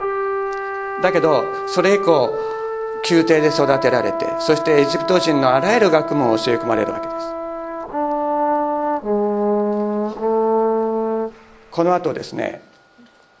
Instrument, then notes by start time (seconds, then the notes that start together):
trombone
0.00 G4
2.22 A4
3.36 E4
7.91 D4
9.02 G#3
10.18 A3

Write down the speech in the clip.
だけどそれ以降宮廷で育てられてそしてエジプト人のあらゆる学問を教え込まれるわけです。この後ですね